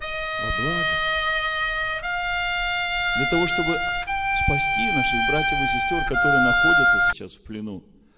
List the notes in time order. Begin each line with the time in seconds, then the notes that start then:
0.00 D#5
2.02 F5
4.07 G5
6.12 F5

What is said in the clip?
во благо. Для того, чтобы спасти наших братьев и сестер, которые находятся сейчас в плену.